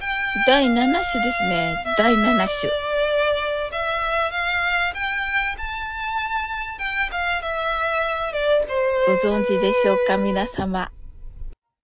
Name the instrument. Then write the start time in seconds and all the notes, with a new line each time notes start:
violin
0.00 G5
0.62 F5
1.84 E5
2.46 D5
3.72 E5
4.31 F5
4.94 G5
5.58 A5
6.78 G5
7.11 F5
7.42 E5
8.32 D5
8.68 C5
9.30 B4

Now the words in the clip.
第7種ですね。第7種。ご存知でしょうか皆様。